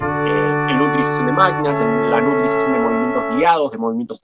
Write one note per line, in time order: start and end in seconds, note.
0.00 1.65 D3
0.00 1.66 F#4
0.00 3.45 A4
0.00 1.66 D5
1.65 3.45 A3
1.65 3.45 C#4
1.65 3.45 E5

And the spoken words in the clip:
Eh, en la utilización de máquinas, en la no utilización de movimientos guiados, de movimientos